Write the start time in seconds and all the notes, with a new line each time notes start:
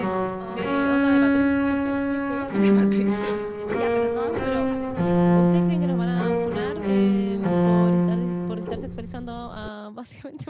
0.00 F#3
0.64 C#4
2.50 G3
3.09 G#3
3.73 A#3
4.38 C4
4.97 F3
6.20 A#3
6.53 G#3
6.83 G3
7.44 F3